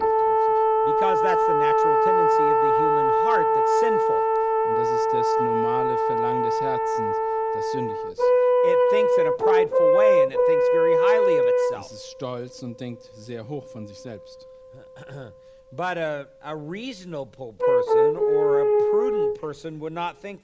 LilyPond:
\new Staff \with { instrumentName = "horn" } { \time 4/4 \tempo 4 = 99 a'1~ | a'1~ | a'1~ | a'4. b'2 a'8 |
c''4 b'2~ b'8 c''8~ | c''1~ | c''1~ | c''4 b'8 a'8 gis'2 | }